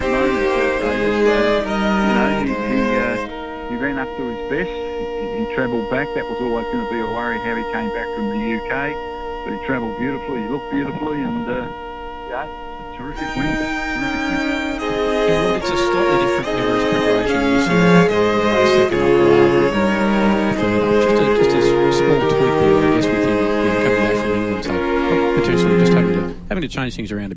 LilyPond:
<<
  \new Staff \with { instrumentName = "violin" } { \time 4/4 \tempo 4 = 73 c''4. d''8 dis''4 f''4~ | f''1~ | f''1~ | f''1 |
g''2 dis''4 cis''4 | dis''4 f''4 dis''4 cis''4~ | cis''4 c''4 ais'2 | c''2 ais'4 gis'4 | }
  \new Staff \with { instrumentName = "violin" } { \time 4/4 g'4 gis'4 ais'4 c''4 | ais'1~ | ais'1~ | ais'1~ |
ais'2 gis'4 ais'4 | gis'4. cis''8 c''4 gis'4 | ais'4 gis'2 g'4 | gis'2 f'2 | }
  \new Staff \with { instrumentName = "viola" } { \time 4/4 dis'1~ | dis'4 d'2.~ | d'1~ | d'1 |
dis'2. f'4 | dis'4 cis'8 gis'4 fis'8 f'4 | dis'2 f'4 dis'4~ | dis'2 cis'4 c'4 | }
  \new Staff \with { instrumentName = "cello" } { \time 4/4 c'8 ais8 gis4 g4 gis4 | ais1~ | ais1~ | ais1 |
dis'4 cis'4 c'4 ais4 | c'4 cis'8 f8 gis4 cis4 | g4 gis4 cis4 dis4 | gis2 ais4 f4 | }
>>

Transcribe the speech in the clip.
the moment, uh, David. Uh, you know, he he uh, he ran up to his best. He, he travelled back. That was always going to be a worry how he came back from the UK, but he travelled beautifully. He looked beautifully, and uh, yeah, it was a terrific win. Terrific win. Emerald, it's a slightly different Everest preparation this year, isn't it? Going to the race second up rather than um, third up. Just a just a small tweak there, I guess, with him, you know, coming back from England, so potentially just having to having to change things around a